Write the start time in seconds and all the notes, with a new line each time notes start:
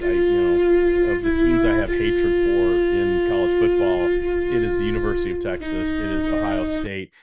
0.00 F4
1.23 E4
1.87 F4
5.60 D#4